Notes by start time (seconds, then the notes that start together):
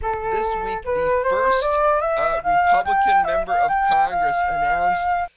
0.02 A4
0.84 B4
1.23 C5
1.61 D5
2.01 E5
2.43 F5
2.84 G5
3.24 E5
3.47 F5
3.68 G5
4.10 F5